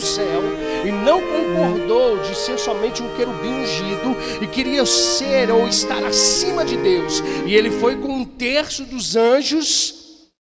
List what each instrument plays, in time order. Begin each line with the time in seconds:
0.00 cello D#3, viola D#4, violin G4 D#5
0.58 cello C4, violin A4
0.88 cello A#3, viola G4, violin A#4
1.15 cello A3, viola F4, violin C5
1.47 cello F3
1.75 cello A#3, violin A#4 D5
2.03 viola G4
2.31 viola G#4
2.87 cello D#3, viola G4, violin D#5
4.62 cello A#3, viola F4, violin D5
5.20 cello G3, viola D#4, violin D#5
5.76 cello G#3, violin G#4 C5
6.34 cello C#3, viola F4, violin A#4
6.93 cello D#3, viola D#4, violin G4
7.22 viola C#4
7.51 cello G#2, viola C4, violin D#4 G#4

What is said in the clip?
céu e não concordou de ser somente um querubim ungido e queria ser ou estar acima de Deus. E ele foi com um terço dos anjos